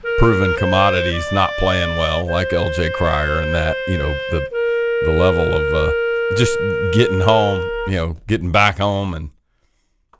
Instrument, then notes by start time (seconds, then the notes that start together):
clarinet
0.03 A#4
0.57 C5
1.11 D5
2.25 C5
4.51 A#4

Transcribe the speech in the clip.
proven commodities not playing well, like LJ Cryer and that, you know, the the level of uh, just getting home, you know, getting back home and